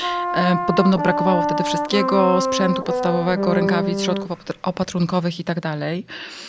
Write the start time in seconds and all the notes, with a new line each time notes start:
0.00 F4
0.97 D4
1.90 C4
2.86 B3
3.32 G3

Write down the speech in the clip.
E, podobno brakowało wtedy wszystkiego, sprzętu podstawowego, rękawic, środków opatrunkowych i tak